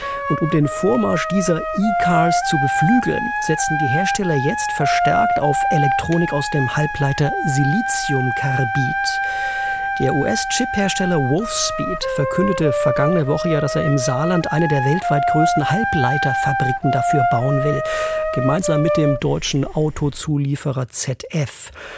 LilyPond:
\new Staff \with { instrumentName = "flute" } { \time 4/4 \tempo 4 = 100 cis''4 dis''2 f''4 | g''4 gis''4 g''4 gis''4 | f''4 g''4 gis''2 | g''1~ |
g''2. dis''4 | c''4 d''4 dis''2 | gis''4 f''4 g''2 | f''4 dis''2 d''4 | }